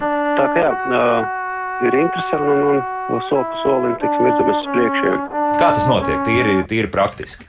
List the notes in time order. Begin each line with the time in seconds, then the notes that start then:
0.00 D4
0.69 F#4
3.34 E4
4.00 D4
4.63 C#4
5.31 D4
5.99 C#4